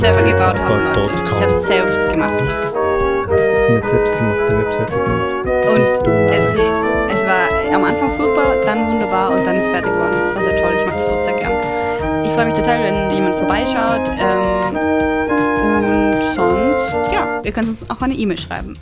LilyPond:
<<
  \new Staff \with { instrumentName = "trumpet" } { \time 4/4 \tempo 4 = 110 fis'4 ais'4 gis'4 ais'4 | b'4 cis''4 dis''4 b'4~ | b'4 cis''4 dis''4 e''4 | cis''8 d''8 e''4 f''2~ |
f''4 dis''4 ais'4 dis''4 | f''2 g''2~ | g''4. gis''8 ais''4 g''4 | gis''4 g''4 f''2 | }
  \new Staff \with { instrumentName = "horn" } { \time 4/4 cis'4 fis'4 gis'4 dis'4~ | dis'8 gis'8 g'4 ais'4 gis'4~ | gis'4 fis'2 gis'4 | e'4 a'2 c''4 |
ais'4. gis'8 f'4 ais'4 | c''4 ais'2.~ | ais'4 c''4 d''4 ais'4~ | ais'2 c''4 ais'4 | }
  \new Staff \with { instrumentName = "trombone" } { \time 4/4 ais4 cis'4. b8 ais4 | gis8 e'8 dis'8 cis'8 ais4 dis'4 | e'8 dis'8 cis'4 b2 | a4. e'8 d'4 c'4 |
d'4 dis'4 d'4 dis'4~ | dis'4 d'4 dis'2~ | dis'2 f'4 dis'4 | f'4 dis'4 c'4 d'4 | }
  \new Staff \with { instrumentName = "tuba" } { \time 4/4 fis,4 fis4 f4 g4 | gis4 ais4 g4 gis4~ | gis4 ais4 b4 e4 | a8 b8 cis'4 d'4 a4 |
ais4 c'4 gis4 g4 | gis4 ais4 dis2 | dis'8 d'8 c'4 ais4 dis'4 | d'4 dis'4 a4 ais4 | }
>>